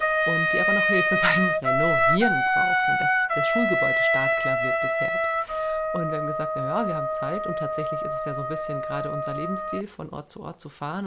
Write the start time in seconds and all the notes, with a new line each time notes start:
0.00 D#5
1.64 E5
2.20 F#5
3.29 E5
5.47 D#5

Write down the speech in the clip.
und die aber noch Hilfe beim Renovieren brauchen, dass das Schulgebäude startklar wird bis Herbst. Und wir haben gesagt, naja, wir haben Zeit und tatsächlich ist es ja so ein bisschen gerade unser Lebensstil, von Ort zu Ort zu fahren.